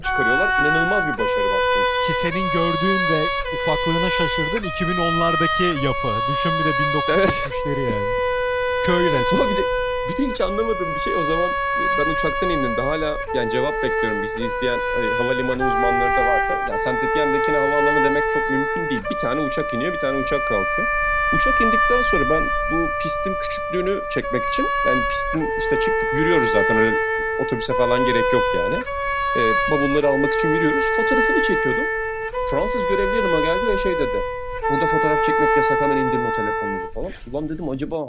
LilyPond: \new Staff \with { instrumentName = "oboe" } { \time 4/4 \tempo 4 = 52 fis'4 b'4 cis''4 b'4 | dis''4 cis''4. b'4.~ | b'4 cis''2~ cis''8 a'8~ | a'8 b'4 g'4 a'4.~ |
a'8 d''2.~ d''8~ | d''4 cis''4 a'2 | b'4 cis''4 a'2 | b'2 a'2 | }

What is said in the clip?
çıkarıyorlar. İnanılmaz bir başarı baktın. Ki senin gördüğün ve ufaklığına şaşırdın 2010'lardaki yapı. Düşün bir de 1970'leri evet. yani. Köy resmen. Ama bir de bir de hiç anlamadığım bir şey o zaman e, ben uçaktan indim de hala yani cevap bekliyorum bizi izleyen e, havalimanı uzmanları da varsa. Yani Saint Etienne'dekine havaalanı demek çok mümkün değil. Bir tane uçak iniyor bir tane uçak kalkıyor. Uçak indikten sonra ben bu pistin küçüklüğünü çekmek için yani pistin işte çıktık yürüyoruz zaten öyle otobüse falan gerek yok yani. E, bavulları almak için yürüyoruz. Fotoğrafını çekiyordum. Fransız görevli yanıma geldi ve şey dedi. Burada fotoğraf çekmek yasak hemen indirin o telefonunuzu falan. Ulan dedim acaba